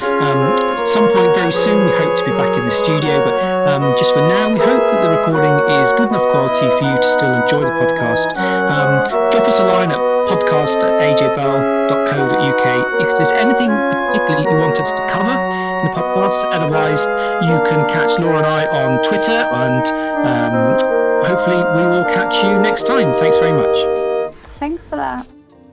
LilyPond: <<
  \new Staff \with { instrumentName = "clarinet" } { \time 4/4 \tempo 4 = 79 cis''1~ | cis''4 dis''4 e''4 fis''4 | dis''4 fis''4 gis''4 fis''4 | e''4 dis''2 e''4 |
fis''2 gis''4 ais''4~ | ais''4 dis''4 f''2 | g''1 | f''2 dis''2 | }
  \new Staff \with { instrumentName = "horn" } { \time 4/4 gis'4 ais'4 b'4 ais'8 b'8 | cis''4 b'2 cis''4 | b'2. ais'8 c''8 | cis''4 b'4 dis''4 cis''4 |
b'4 cis''2.~ | cis''4 b'2 ais'4~ | ais'2. c''4~ | c''4 ais'8 gis'8 g'2 | }
  \new Staff \with { instrumentName = "trombone" } { \time 4/4 f'4. fis'8 gis'2 | fis'2 gis'4 fis'4~ | fis'8 e'8 dis'4 e'8 dis'8 cis'4 | fis'4. gis'8 a'4 gis'4 |
fis'2 f'4 fis'4~ | fis'2 gis'4 d'4 | dis'1~ | dis'4 d'4 ais2 | }
  \new Staff \with { instrumentName = "bassoon" } { \time 4/4 cis'8 c'8 ais4 f4 fis8 gis8 | ais8 fis8 b4 ais8 gis8 ais4 | b2 e4 fis8 gis8 | ais4 b4 c'4 cis'4 |
dis'4 ais4 cis'8 b8 ais8 gis8 | fis4 b4 gis4 ais4 | dis2 dis'8 d'8 c'8 ais8 | gis4 ais4 dis2 | }
>>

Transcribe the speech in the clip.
um, at some point very soon, we hope to be back in the studio. But um, just for now, we hope that the recording is good enough quality for you to still enjoy the podcast. Um, drop us a line at podcast at ajbell.co.uk if there's anything particularly you want us to cover in the podcast. Otherwise, you can catch Laura and I on Twitter, and um, hopefully, we will catch you next time. Thanks very much. Thanks for that.